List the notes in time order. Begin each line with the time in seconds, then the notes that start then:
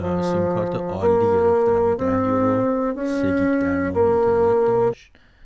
0.00 F3
1.00 A#3
1.97 C4
2.95 C#4
3.93 A#3